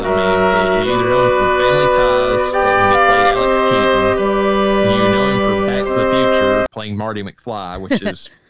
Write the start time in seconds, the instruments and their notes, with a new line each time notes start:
0.00 bassoon F#3, clarinet F#4, oboe A#4, flute E5
0.83 bassoon B3, oboe B4, flute D5
2.51 clarinet G4, oboe D5, flute G5
2.93 flute F5
3.34 bassoon C4, oboe C5, flute D#5
4.16 bassoon G3, oboe B4, flute D5
5.84 bassoon C4, oboe C5, flute D#5